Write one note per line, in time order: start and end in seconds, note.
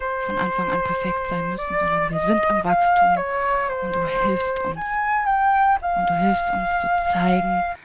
0.00 1.57 C5
1.57 2.10 D5
2.11 2.63 D#5
2.65 3.16 F5
3.16 3.68 C#5
3.68 4.74 C5
4.75 5.25 G#5
5.25 5.78 G5
5.81 7.76 F5